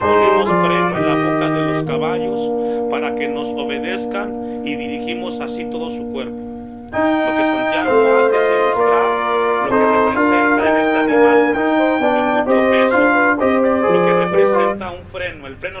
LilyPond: <<
  \new Staff \with { instrumentName = "trumpet" } { \time 4/4 \tempo 4 = 130 c''4 d''4 dis''2 | f''1~ | f''1~ | f''2. g''4~ |
g''4 f''4 dis''4 d''4~ | d''4 c''4 f''4 g''4 | gis''4 g''2 dis''4 | f''4 dis''8 d''2~ d''8 | }
  \new Staff \with { instrumentName = "horn" } { \time 4/4 gis'2 ais'2~ | ais'1~ | ais'1~ | ais'1~ |
ais'4 c''2 ais'4~ | ais'4 a'4 ais'2~ | ais'4. c''8 d''4 c''4~ | c''8 b'8 c''2 b'4 | }
  \new Staff \with { instrumentName = "trombone" } { \time 4/4 dis'4 f'4 g'2 | d'1~ | d'1~ | d'2. dis'4~ |
dis'4 c'4 f'2~ | f'4 dis'4 f'4 dis'4 | ais4 dis'4 d'4 g'4 | f'4 g'4 gis'4 g'8 f'8 | }
  \new Staff \with { instrumentName = "tuba" } { \time 4/4 gis8 g8 f4 dis2 | ais1~ | ais1~ | ais2. dis'4~ |
dis'4 a2 ais4~ | ais4 c'4 d'4 dis'4 | d'4 dis'4 b4 c'4 | d'4 c'4 f4 g4 | }
>>